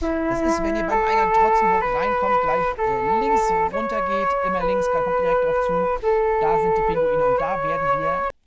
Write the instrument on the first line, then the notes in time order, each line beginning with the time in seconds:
flute
0.01 E4
0.90 A4
1.81 B4
2.77 A4
3.72 C#5
4.59 B4
6.02 A4
6.94 B4
7.38 C#5